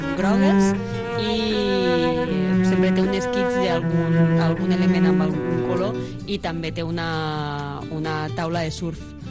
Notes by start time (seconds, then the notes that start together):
0.00 C#4
0.18 G3
0.75 A#3
1.52 B3
2.27 F#3
3.05 B3
3.80 E3
4.57 F#3
5.32 B2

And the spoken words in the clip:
grogues i sempre té un esquitx d'algun algun element amb algun color i també té una, una taula de surf